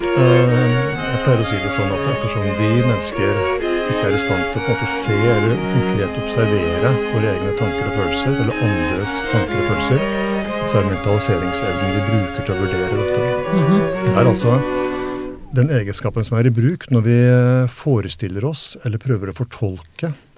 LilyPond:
<<
  \new Staff \with { instrumentName = "violin" } { \time 4/4 \tempo 4 = 125 cis''4 fis''2 f''4 | dis''2~ dis''8 cis''4 dis''8~ | dis''8 f''4 fis''4 f''4 dis''8~ | dis''2.~ dis''8. f''16~ |
f''4~ f''16 fis''8 gis''4 fis''4 f''16~ | f''8. dis''2 f''4~ f''16~ | f''2 fis''4 d''4 | cis''2 b'2 | }
  \new Staff \with { instrumentName = "violin" } { \time 4/4 ais'8 c''8 cis''4 dis''4. cis''8~ | cis''4 c''4. ais'4 gis'8~ | gis'4. ais'4 f'4 ais'8~ | ais'8 gis'2.~ gis'8~ |
gis'2~ gis'8. ais'8 c''8 cis''16~ | cis''4.~ cis''16 c''4 cis''4~ cis''16~ | cis''2. b'4~ | b'4 ais'4 fis'2 | }
  \new Staff \with { instrumentName = "viola" } { \time 4/4 f'4 ais'4 gis'2~ | gis'2~ gis'8 f'8 fis'8 f'8 | dis'8 cis'2.~ cis'8~ | cis'8 c'2.~ c'16 cis'16~ |
cis'4.~ cis'16 dis'4 cis'8 dis'8 f'16~ | f'16 cis'8 ais'4 gis'2~ gis'16~ | gis'2 fis'2 | g'4 fis'8 e'8 d'2 | }
  \new Staff \with { instrumentName = "cello" } { \time 4/4 ais4 dis'8 cis'8 c'4 cis'4 | cis8 gis2 ais4 c'8~ | c'8 cis'4 ais4 gis4 fis8~ | fis8 gis2.~ gis16 cis'16~ |
cis'4.~ cis'16 c'4 ais4 gis16~ | gis8. g4 gis4 cis'4~ cis'16~ | cis'2 ais4 b4 | e4 fis4 b,2 | }
>>